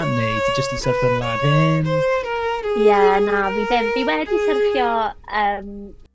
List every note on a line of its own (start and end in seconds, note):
0.00 0.81 C#5
0.82 1.21 B4
1.21 1.81 C#5
1.85 2.23 C5
2.23 2.62 A#4
2.62 3.42 G#4
3.42 4.23 A#4
4.26 5.06 G#4